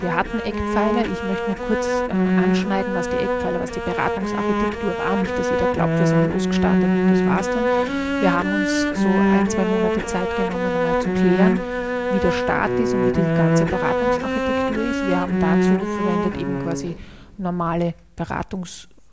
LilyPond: \new Staff \with { instrumentName = "cello" } { \time 4/4 \tempo 4 = 114 b8 ais8 gis4 ais4 b4 | fis4 b2 ais4 | gis4 ais4 b4 e4 | fis2 b4 cis'4 |
d'4 g4 a4 ais4 | b4 fis4 b2 | b,4 e4 b4 c'4 | cis'4 fis4 gis4 cis4 | }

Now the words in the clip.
Wir hatten Eckpfeiler, ich möchte nur kurz äh, anschneiden, was die Eckpfeiler, was die Beratungsarchitektur war. Nicht, dass jeder glaubt, wir sind losgestartet und das war's dann. Wir haben uns so ein, zwei Monate Zeit genommen, einmal zu klären, wie der Start ist und wie die ganze Beratungsarchitektur ist. Wir haben dazu verwendet eben quasi normale Beratungs-